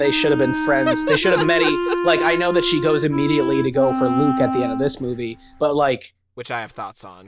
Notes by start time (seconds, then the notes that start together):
0.00 D#4
1.20 F4
3.08 E4
3.70 C4